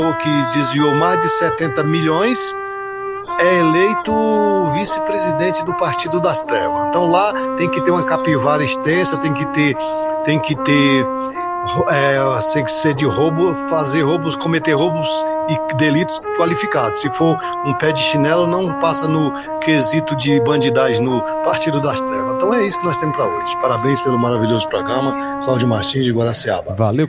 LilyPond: \new Staff \with { instrumentName = "trombone" } { \time 4/4 \tempo 4 = 74 e'4 a'4 g'2 | f'4 d'4 dis'4 f'8 dis'8 | d'4 c'2 cis'4 | dis'4 c'4 f'4 dis'4 |
cis'2 dis'2 | gis'4 fis'8 f'8 dis'4 cis'4 | dis'4 ais4 dis'4 c'4 | f'2 dis'8 cis'4. | }